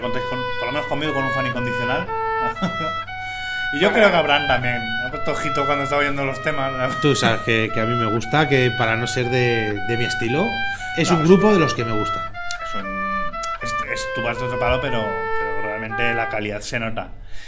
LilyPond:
\new Staff \with { instrumentName = "oboe" } { \time 4/4 \tempo 4 = 117 b'2 cis''4 b'4 | a'4 e''4 fis''2 | g''4 fis''4 e''2 | dis''2. e''4 |
fis''2 g''4 fis''4 | g''4 fis''8 e''8 d''4 e''4 | f''8 e''8 d''4 e''8 d''8 c''4 | b'4 a'2 g'4 | }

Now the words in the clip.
contáis con, por lo menos conmigo con un fan incondicional. y yo creo que Abraham también. Me ha puesto ojito cuando estaba oyendo los temas. Tú sabes que, que a mí me gusta, que para no ser de, de mi estilo, es No, un es- grupo de los que me gustan. Es un. Es, es- tú vas de otro palo, pero, pero realmente la calidad se nota.